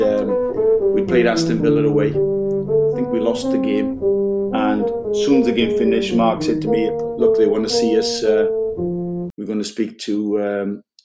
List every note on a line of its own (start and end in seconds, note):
0.00 0.27 C4
0.27 0.53 B3
0.55 0.80 A3
0.80 1.06 G3
1.07 1.31 F3
1.31 1.58 E3
1.59 2.12 D3
2.13 2.66 G3
2.67 2.92 A3
2.92 3.42 B3
3.42 3.95 C4
4.00 4.51 G3
4.51 4.77 C4
4.79 5.03 A#3
5.03 5.29 G#3
5.30 5.57 A#3
5.59 5.82 G#3
5.82 6.09 G3
6.10 6.36 F3
6.36 6.62 D#3
6.66 7.19 A#3
7.19 7.70 A3
7.70 8.23 A#3
8.23 8.76 A3
8.77 9.30 F3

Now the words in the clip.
Um, we played Aston Villa away. I think we lost the game, and as soon as the game finished, Mark said to me, "Look, they want to see us. Uh, we're going to speak to um,